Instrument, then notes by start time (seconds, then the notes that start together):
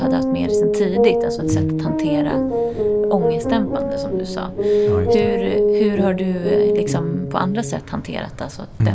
tuba
0.00 C4
0.45 G#3
0.95 A#3
1.38 D#3
1.85 D#4
2.05 D4
2.31 C4
2.50 A#3
2.77 G#3
3.20 A#3
3.44 C4
3.70 C#4
4.10 F#3
4.57 G#3
5.05 A#3
5.49 G#3
5.95 F#3
6.43 G#3
6.86 C#3